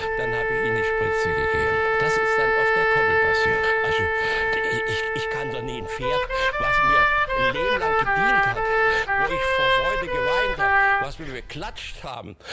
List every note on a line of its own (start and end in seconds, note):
0.00 6.01 A4
6.01 6.26 B4
6.29 6.52 C5
6.52 7.27 D5
7.27 7.52 C5
7.54 7.79 B4
7.80 8.05 A4
8.05 8.55 G4
8.55 9.05 A4
9.06 9.28 G4
9.28 10.04 C5
10.07 10.57 B4
10.57 11.08 G4